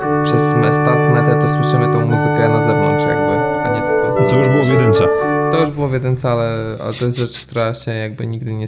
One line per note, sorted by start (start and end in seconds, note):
0.00 3.11 D3
0.00 2.07 F#4
0.00 1.57 A4
0.00 2.08 D5
1.57 2.09 F#4
2.09 4.66 D4
2.09 3.64 A4
2.09 4.15 F#5
3.11 3.37 D4
3.37 3.63 C#4
3.64 3.87 B3
3.64 4.68 B4
3.87 4.12 A3
4.13 4.65 G3
4.13 4.92 E5
4.66 5.21 A3
4.66 5.18 C#4
4.66 5.72 A4
4.94 5.72 D5
5.19 5.73 D3
5.19 5.70 F#4